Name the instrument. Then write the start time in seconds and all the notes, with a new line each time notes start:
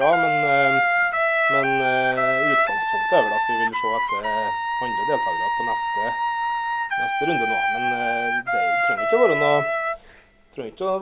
trumpet
0.00 G5
0.12 F5
1.12 E5
1.63 G5
2.16 E5
2.66 A5
3.72 B5
4.08 C6
4.23 A#5
6.90 G5
8.45 F5
8.97 E5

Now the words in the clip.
rad, men, men utgangspunktet er vel at vi vil se etter andre deltakere på neste, neste runde nå. Men det trenger ikke å være noe trenger ikke å